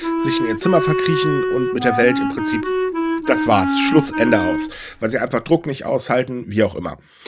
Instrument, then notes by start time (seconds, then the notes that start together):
clarinet
0.00 E4
0.61 F#4
1.77 B3
2.03 C#4
2.34 D#4
2.62 F#4
2.91 E4
3.21 D#4
3.48 C#4
4.09 D#4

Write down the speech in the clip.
sich in ihr Zimmer verkriechen und mit der Welt im Prinzip das war's. Schluss, Ende aus. Weil sie einfach Druck nicht aushalten, wie auch immer.